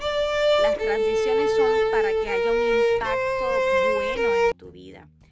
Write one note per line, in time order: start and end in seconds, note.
0.00 0.75 D5
0.78 2.26 A4
2.26 3.01 A#4
3.04 4.16 C5
4.16 4.52 A#4